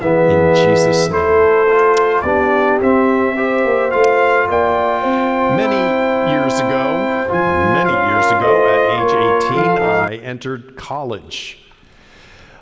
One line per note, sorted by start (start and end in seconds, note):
0.00 1.10 E3
0.00 1.10 B3
0.00 1.12 G#4
0.00 1.12 E5
1.10 2.22 A3
1.10 1.66 E4
1.10 2.22 A4
1.10 2.21 C5
1.69 2.25 F4
2.21 2.79 B3
2.21 2.81 D4
2.21 3.34 G4
2.21 2.78 D5
2.80 3.64 C4
2.80 3.36 C4
2.80 3.91 E5
3.36 3.91 G4
3.36 4.48 C5
3.64 3.92 A#3
3.91 4.48 A3
3.91 5.60 F4
3.91 4.47 F5
4.48 5.04 A#3
4.48 5.01 D5
4.48 7.31 G5
5.01 7.28 C4
5.01 8.09 C5
5.62 7.28 E4
7.28 7.87 F3
7.28 9.80 F4
7.28 7.85 G#5
7.85 8.42 C#4
7.85 8.41 F5
8.11 8.39 A#4
8.41 8.96 A3
8.41 8.95 C5
8.41 8.97 D#5
8.95 9.52 A#3
8.95 9.51 A#4
8.95 9.53 C#5
9.51 10.08 F3
9.51 10.07 A4
9.51 10.08 F5
9.82 10.08 D#4